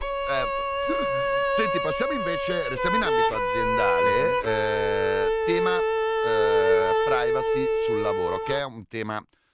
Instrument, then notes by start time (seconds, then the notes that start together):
violin
0.01 C#5
2.75 B4
3.04 A4
3.33 B4
4.44 A4